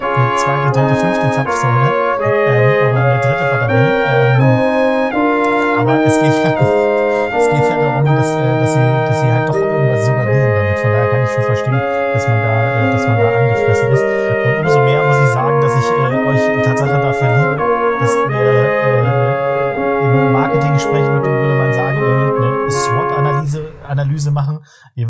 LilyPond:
<<
  \new Staff \with { instrumentName = "trumpet" } { \time 4/4 \tempo 4 = 82 cis''4 gis''4 cis''4 dis''4 | f''4 g''4 gis''4 f''4 | g''4 f''2 g''4~ | g''4 dis''2. |
f''2. dis''4 | f''4 cis''4 dis''4 f''4 | cis''4 dis''4 f''2~ | f''4 dis''4. cis''4. | }
  \new Staff \with { instrumentName = "horn" } { \time 4/4 gis'2 ais'8 cis''4 c''8 | cis''2 c''4 ais'4~ | ais'4 c''4 ais'2~ | ais'2 c''2 |
cis''1 | c''4 ais'4 gis'2 | ais'4 c''4 cis''4 gis'4 | ais'2 gis'2 | }
  \new Staff \with { instrumentName = "trombone" } { \time 4/4 f'4 dis'4 f'4 gis'4~ | gis'4 ais'4 dis'4 f'4 | dis'2 d'4 dis'4~ | dis'2 gis'2~ |
gis'2 ais'2 | f'2 dis'4 cis'8 dis'16 c'16 | f'8 cis'8 gis'2 cis'4~ | cis'2 c'4 f'4 | }
  \new Staff \with { instrumentName = "tuba" } { \time 4/4 cis'4 c'4 ais4 gis4 | cis'4 c'8 ais8 c'4 d'4 | dis'4 gis4 ais4 dis4~ | dis4 g4 gis2 |
cis'4. c'8 ais8 gis8 g4 | a4 ais4 c'4 cis'4 | ais4 gis4 cis4 cis'8 c'8 | ais8 gis8 fis4 gis4 cis4 | }
>>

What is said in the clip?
eine zweite, dritte, fünfte Zapfsäule ähm, oder eine dritte Batterie. Ähm, aber es geht ja, es geht ja darum, dass, äh, dass sie, dass sie halt doch irgendwas suggerieren damit. Von daher kann ich schon verstehen, dass man da, äh, dass man da angefressen ist. Und umso mehr muss ich sagen, dass ich äh, euch Tatsache dafür liebe, dass ihr äh, im Marketing sprecht, würde, würde man sagen, ihr würdet eine SWOT-Analyse Analyse machen, ihr